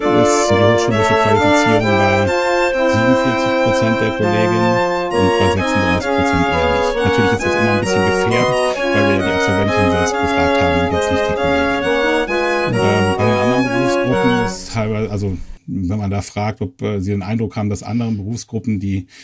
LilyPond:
<<
  \new Staff \with { instrumentName = "violin" } { \time 4/4 \tempo 4 = 132 d''2 e''4 f''4 | g''4 a''4 g''2~ | g''4~ g''16 a''2 ais''8.~ | ais''16 gis''4 f''2 fis''8.~ |
fis''16 gis''4 ais''4 c'''8 ais''8 gis''8.~ | gis''16 fis''4 gis''8 fis''8 f''4.~ f''16 | dis''4 f''4 fis''4 gis''4 | ais''4 gis''2 fis''4 | }
  \new Staff \with { instrumentName = "clarinet" } { \time 4/4 a'4 d''4 cis''4 d''4 | c''1~ | c''2.~ c''16 cis''8.~ | cis''16 dis''4 cis''2~ cis''8.~ |
cis''16 b'4 ais'4 dis''4 cis''8.~ | cis''16 dis''2 cis''4.~ cis''16 | c''4 cis''2 b'4 | ais'4 dis''4 cis''2 | }
  \new Staff \with { instrumentName = "saxophone" } { \time 4/4 f'2 a'2 | g'4 f'4 e'2~ | e'4~ e'16 f'2~ f'8.~ | f'16 dis'4 gis'2 cis'8.~ |
cis'16 f'4 fis'2 f'8.~ | f'16 ais'4 gis'2~ gis'8.~ | gis'2 cis'8 dis'8 f'4 | fis'2 f'4 ais'4 | }
  \new Staff \with { instrumentName = "bassoon" } { \time 4/4 d'4 ais4 a4 d'4 | e'4 f'4 c'2~ | c'4~ c'16 f2 ais8.~ | ais16 c'4 cis'4 b4 ais8.~ |
ais16 gis4 fis4 b4 cis'8.~ | cis'4~ cis'16 c'4 cis'4.~ cis'16 | gis4 cis'4 ais4 gis4 | fis4 b4 cis'4 fis4 | }
>>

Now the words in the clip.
ist die hochschulische Qualifizierung bei 47 Prozent der Kolleginnen und bei 36 Prozent eher nicht. Natürlich ist das immer ein bisschen gefärbt, weil wir ja die Absolventin selbst befragt haben und jetzt nicht die Kollegin. Ja. Ähm, bei den anderen Berufsgruppen ist teilweise, also wenn man da fragt, ob äh, Sie den Eindruck haben, dass anderen Berufsgruppen die